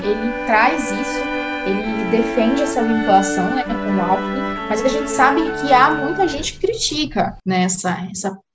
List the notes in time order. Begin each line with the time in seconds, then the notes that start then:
0.00 B3 D4 B4 G5
1.84 C#4 E4 A4
2.75 D4 F#5
3.65 G3 B4 E5
4.55 A3 C#4 A4
5.46 D3 A3 F#5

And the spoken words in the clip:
ele traz isso, ele defende essa vinculação né, com o Alckmin, mas a gente sabe que há muita gente que critica né, essa, essa